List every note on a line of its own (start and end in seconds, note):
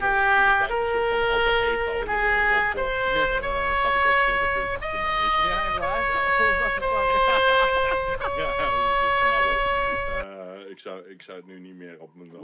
0.00 0.68 G4
0.69 2.05 A#4
2.07 2.75 G#4
2.76 3.42 C5
3.42 4.78 C#5
4.81 5.80 D#5
5.80 6.81 C#5
6.81 8.17 C5
8.20 10.24 C#5